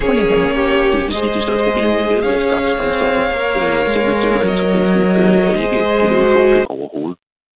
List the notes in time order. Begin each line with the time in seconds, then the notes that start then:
0.00 A#3 C#4 G#4 C#5
0.55 G4
1.10 G#3 G#4 C5 D#5
2.21 C#4 C#5 F5
2.77 C4
3.30 A#3 A#4
3.85 G#3
4.42 F#3 D#5
5.55 G#3 G#4 C5
6.09 F#4